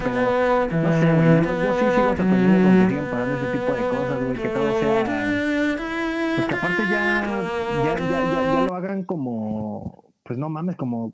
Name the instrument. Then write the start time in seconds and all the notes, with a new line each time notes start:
cello
0.00 B3
0.71 E3
1.44 B3
2.17 F#3
2.90 B3
4.36 A3
5.06 D4
5.78 E4
6.51 F4
7.25 A#3
7.98 C4